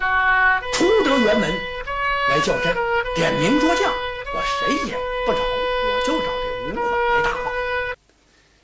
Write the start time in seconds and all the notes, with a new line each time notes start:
0.00 F#4
0.61 B4
1.86 C#5
2.46 B4
2.74 A#4
3.04 B4
4.25 C#5
4.90 B4
6.75 A#4
7.34 B4